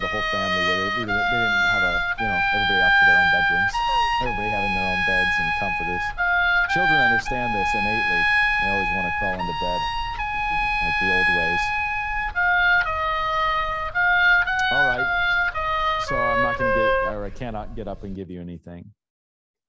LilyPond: \new Staff \with { instrumentName = "oboe" } { \time 4/4 \tempo 4 = 112 dis''2 f''2 | g''2. ais''4 | gis''2.~ gis''8 f''8~ | f''8 g''4 gis''2~ gis''8~ |
gis''4. ais''4. gis''4~ | gis''2. f''4 | dis''2 f''4 fis''4 | f''4 dis''4 cis''4 c''4 | }